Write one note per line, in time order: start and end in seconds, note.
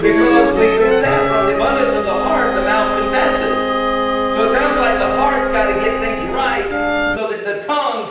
0.00 0.25 A3
0.00 0.26 A3
0.00 0.52 E4
0.00 0.53 C#5
0.25 0.51 G#3
0.25 0.77 C#4
0.52 1.03 F#3
0.52 1.05 A4
0.52 0.79 D#5
0.77 1.03 C4
0.77 0.90 E5
0.90 1.03 F#5
1.03 1.54 C#3
1.03 2.06 C#4
1.03 1.29 G#4
1.03 1.53 E5
1.29 1.54 G4
1.53 7.17 G#3
1.53 7.17 G#4
1.53 6.65 D#5
2.09 6.68 C4
6.68 7.17 D4
6.68 7.17 F5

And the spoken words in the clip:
Because we confess from the abundance of the heart, the mouth confesses. So it sounds like the heart's got to get things right so that the tongue